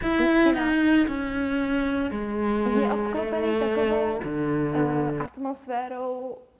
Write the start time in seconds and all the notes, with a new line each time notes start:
0.01 E4
0.54 D#4
1.07 C#4
2.11 G#3
3.15 A3
4.23 D3